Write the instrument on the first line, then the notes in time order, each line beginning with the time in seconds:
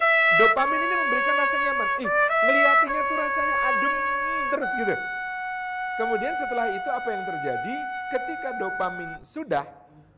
trumpet
0.00 E5
0.57 C#5
2.03 D5
2.29 E5
2.87 C#5
4.60 F#5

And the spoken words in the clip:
dopamin ini memberikan rasa nyaman. Ih, ngeliatinya tuh rasanya adem terus gitu. Kemudian setelah itu apa yang terjadi? Ketika dopamin sudah,